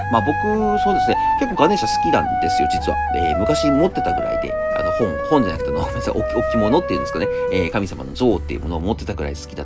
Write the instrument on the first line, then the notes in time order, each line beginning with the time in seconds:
flute
0.00 G#5
0.59 F#5
1.12 A5
1.38 G#5
1.55 A5
1.68 G#5
2.24 F#5
2.80 G#5
3.07 F#5
3.32 E5
3.92 F#5
4.18 E5
4.46 D#5
5.01 C#5
5.57 B4
5.82 C#5
6.16 D#5
6.69 C#5
7.19 B4